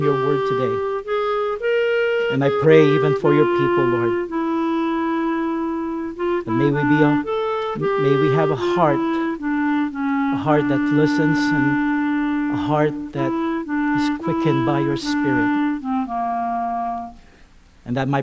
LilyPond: \new Staff \with { instrumentName = "clarinet" } { \time 4/4 \tempo 4 = 112 g'2 gis'4 ais'4~ | ais'8 gis'8 g'4 f'2 | e'2.~ e'8 f'8 | e'8 d'4 a'4 g'4. |
f'8 e'4 d'4 cis'4 d'8~ | d'1~ | d'8 e'4 d'4 e'4. | d'4. c'8 ais2 | }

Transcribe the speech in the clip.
your word today. And I pray even for your people, Lord, that may we be a may we have a heart, a heart that listens and a heart that is quickened by your spirit. And that my